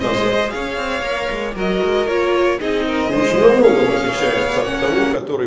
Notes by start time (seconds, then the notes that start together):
0.00 G#3 G#4 C5 D#5
0.50 C#4 C#5 F5
0.76 C4
1.01 A#3 A#4
1.30 G#3
1.54 F#3 F#4 A#4 D#5
1.82 G#3
2.07 A#3 F4 C#5
2.59 C4 D#4 G#4 D#5
2.86 A#4
3.07 G#4 C5
3.14 G#3
3.62 C#4 C#5 F5
4.14 B3
4.63 A#3 C#4 F#5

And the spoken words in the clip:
назад, очень во многом отличается от того, который